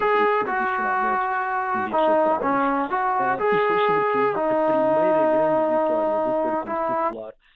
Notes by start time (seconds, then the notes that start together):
0.00 G#4
0.46 F#4
1.91 D#4
2.41 C#4
2.89 F#4
3.38 G#4
4.35 D#4
6.66 E4